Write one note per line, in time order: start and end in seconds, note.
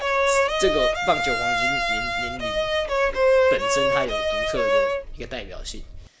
0.00 0.48 C#5
0.48 0.94 D#5
0.94 2.38 F5
2.40 2.88 D#5
2.88 3.12 C#5
3.14 3.58 C5
3.58 4.06 C#5
4.08 4.56 D#5
4.56 5.04 C#5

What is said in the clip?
这个棒球黄金年年龄本身它有独特的一个代表性？